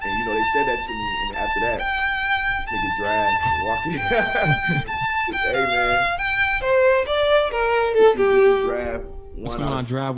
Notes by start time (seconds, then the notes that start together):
0.00 A5
0.87 A#5
1.33 A5
1.78 G5
2.66 A5
3.96 G5
4.87 A5
5.32 G5
5.53 F5
6.18 G5
6.61 C5
7.06 D5
7.51 A#4
7.94 A4
8.16 G4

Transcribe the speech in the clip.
And you know, they said that to me. And after that, this nigga drive walking. hey man, this is this is draft. What's going on, Draft?